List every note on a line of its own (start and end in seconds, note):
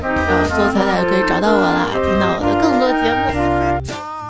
0.00 0.25 C4
0.00 0.26 D#4
0.00 0.48 G4
0.00 0.71 D#5
0.25 0.49 A#3
0.25 0.49 D4
0.48 0.73 A3
0.48 0.97 C4
0.48 0.72 F4
0.73 0.96 G3
0.73 0.94 A#4
0.73 0.96 D5
0.94 1.42 F3
0.94 1.17 F4
0.94 1.42 A4
0.94 1.43 C5
1.17 1.41 D#4
1.42 1.90 A#3
1.42 1.89 D4
1.42 1.91 F4
1.42 1.92 A#4
1.89 2.38 C4
1.89 2.37 G4
1.89 2.39 C5
1.89 2.40 D#5
2.38 2.83 D4
2.38 2.85 F4
2.38 3.80 A#4
2.38 2.86 F5
2.83 3.31 D#4
2.83 3.33 D#4
2.83 3.34 G5
3.32 3.80 D4
3.32 3.80 F4
3.32 3.80 F5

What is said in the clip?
然后搜彩彩就可以找到我啦，听到我的更多节目。